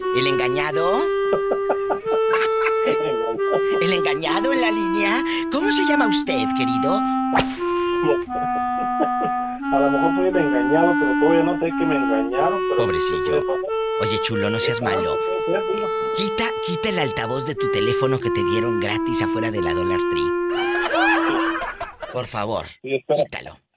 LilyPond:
\new Staff \with { instrumentName = "clarinet" } { \time 4/4 \tempo 4 = 89 fis'4 g'2 a'4~ | a'4 g'4~ g'16 e'4.~ e'16~ | e'16 d'4 c'2 f'8.~ | f'16 b2 cis'4 d'8.~ |
d'4~ d'16 cis'4 fis'4.~ fis'16~ | fis'16 a'4 ais'8. a'2~ | a'2 g'4 f'4 | e'4 f'2 e'4 | }